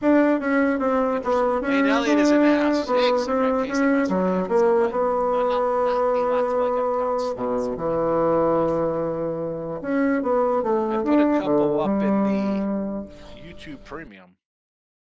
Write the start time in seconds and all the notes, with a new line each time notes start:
0.01 D4
0.40 C#4
0.79 C4
1.24 B3
1.61 C#4
2.05 D4
2.86 B3
3.26 C4
3.67 C#4
4.09 F#3
4.48 A#3
4.91 B3
7.35 B2
7.76 E3
9.81 C#4
10.22 B3
10.62 A3
11.03 D4
11.42 D3
11.83 G3